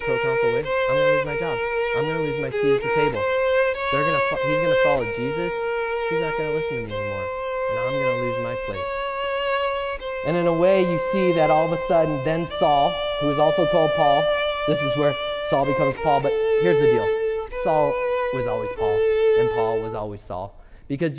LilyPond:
\new Staff \with { instrumentName = "violin" } { \time 4/4 \tempo 4 = 96 ais'4 c''4 ais'2 | gis'8 ais'8 c''4 cis''4 c''4 | ais'2. c''4~ | c''2 cis''2 |
c''1 | d''1~ | d''4 c''8 ais'8 a'2 | b'2 a'2 | }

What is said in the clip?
proconsul away, I'm going to lose my job. I'm going to lose my seat at the table. they're gonna fo- he's going to follow Jesus, he's not going to listen to me anymore. And I'm going to lose my place. And in a way, you see that all of a sudden, then Saul, who is also called Paul, this is where Saul becomes Paul. But here's the deal Saul was always Paul, and Paul was always Saul. Because